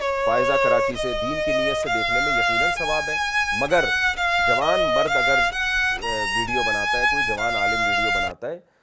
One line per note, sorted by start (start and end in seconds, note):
0.00 0.92 C#5
0.94 1.85 D#5
1.85 2.76 F5
2.76 3.68 G#5
3.70 4.16 F#5
4.16 4.61 F5
4.61 5.07 D#5
5.07 5.52 F5
5.52 5.98 F#5
6.01 6.47 A#5
6.47 7.37 G#5
7.37 8.29 F5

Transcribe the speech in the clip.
فائزہ کراچی سے دین کی نیت سے دیکھنے میں یقیناً ثواب ہے مگر جوان مرد اگر ویڈیو بناتا ہے کوئی جوان عالم ویڈیو بناتا ہے